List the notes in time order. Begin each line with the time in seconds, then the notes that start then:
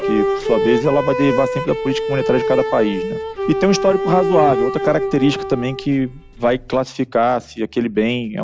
0.00 G4
0.44 A4
0.84 B4
1.69 A4
3.35 G4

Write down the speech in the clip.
que por sua vez ela vai derivar sempre da política monetária de cada país. Né? E tem um histórico razoável, outra característica também que vai classificar se aquele bem é